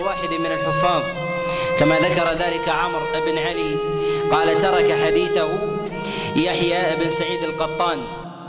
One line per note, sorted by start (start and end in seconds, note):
0.00 1.14 C#5
1.14 2.32 C5
2.38 3.52 A#4
3.52 5.87 G#4
5.90 8.24 A#4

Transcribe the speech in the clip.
واحد من الحفاظ. كما ذكر ذلك عمرو بن علي قال ترك حديثه يحيى بن سعيد القطان